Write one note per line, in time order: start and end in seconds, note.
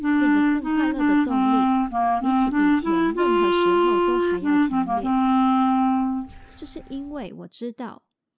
0.00 0.61 D4
0.61 0.92 D#4
0.96 1.26 D4
1.26 1.89 C4
1.90 2.20 A#3
2.20 2.50 C4
2.50 2.81 D4
2.82 3.13 E4
3.14 4.39 F4
4.41 4.68 D4
4.68 4.84 C4
4.85 5.01 A#3
5.01 6.26 C4